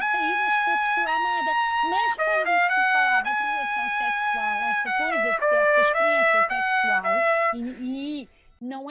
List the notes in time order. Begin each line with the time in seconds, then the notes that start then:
0.00 G#5
1.07 A#5
2.17 D#5
2.45 F5
2.69 F#5
3.24 G#5
4.86 F#5
5.11 E5
5.40 D5
5.94 E5
6.49 F#5
7.03 E5